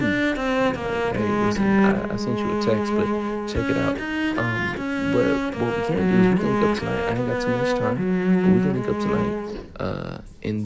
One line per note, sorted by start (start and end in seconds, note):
0.00 0.36 D4
0.36 0.75 C4
0.75 1.15 A#3
1.15 1.55 G#3
1.56 1.95 G3
1.95 3.55 G#3
3.55 3.95 C#4
3.99 4.35 D#4
4.35 4.75 F4
4.76 5.52 C#4
5.52 5.92 A#3
5.98 6.37 F#3
6.37 6.77 G#3
6.78 7.16 A#3
7.16 7.96 B3
7.97 8.74 F#3
8.74 9.54 G#3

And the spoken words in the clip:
do? I'm like, hey, listen, I, I sent you a text, but check it out. Um, but what we can do is we can link up tonight. I ain't got too much time, but we can link up tonight. Uh, and